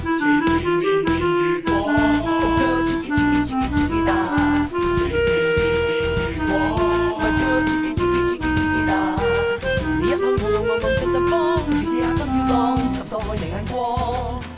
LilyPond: \new Staff \with { instrumentName = "clarinet" } { \time 4/4 \tempo 4 = 147 e'8 d'8 e'8 f'8 g'8 e'8 f'4 | e'8 d'4 e'2 d'8~ | d'8 c'8 d'8 e'4 d'4 f'8~ | f'8 ais'2. dis'8~ |
dis'8 f'4 dis'2 f'8~ | f'8 dis'2 ais'4 c''8 | dis'8 f'8 g'8 gis'8 ais'8 c''8 f'4~ | f'8 d'8 e'4 c'2 | }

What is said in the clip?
前前面面如果，Oh girl，切記切記切記切記噠。前前面面如果，My girl，切記切記切記切記噠。你一向紅紅紅紅陣陣風，月夜下心跳蕩，浸到開你眼光。